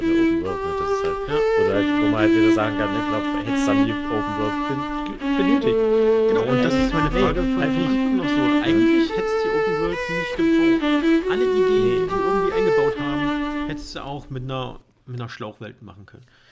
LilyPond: \new Staff \with { instrumentName = "viola" } { \time 4/4 \tempo 4 = 139 e'4 g'2 a'4 | d'4 e'4 d'2 | cis'4 d'2. | cis'4 a2 b8 c'8 |
d'8 b8 c'2 d'4 | e'4 a'2 b'4 | e'4 d'8 e'8 fis'2 | g'4 a'4 d'2 | }